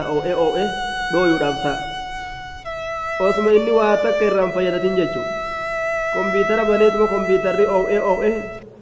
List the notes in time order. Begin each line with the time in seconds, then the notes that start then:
0.00 F#5
2.64 E5
3.54 D5
4.41 E5